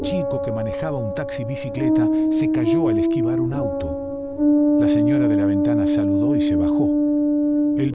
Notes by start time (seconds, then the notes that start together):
0.00 C#4
1.76 D#4
2.61 E4
3.53 C#4
4.36 D4